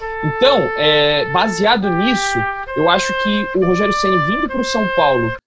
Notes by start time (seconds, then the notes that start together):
0.00 A4
1.81 G4
2.67 C5
3.61 D5
4.49 C5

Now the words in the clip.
Então, é, baseado nisso, eu acho que o Rogério Ceni vindo para o São Paulo,